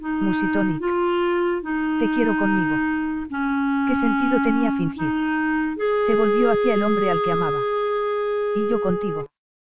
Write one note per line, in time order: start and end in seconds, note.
0.00 0.79 D#4
0.79 1.61 F4
1.61 3.26 D#4
3.30 4.94 C#4
4.95 5.76 D#4
5.76 9.25 G#4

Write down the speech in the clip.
musitó Nick. Te quiero conmigo. ¿Qué sentido tenía fingir? Se volvió hacia el hombre al que amaba. Y yo contigo.